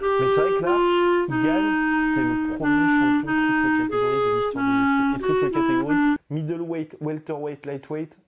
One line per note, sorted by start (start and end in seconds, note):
0.00 0.63 G4
0.63 1.27 F4
1.27 2.58 D#4
2.60 3.24 D4
3.24 3.89 D#4
3.89 4.53 G#4
4.53 5.18 C#4
5.19 5.50 F#4
5.50 5.83 E4
5.85 6.16 D4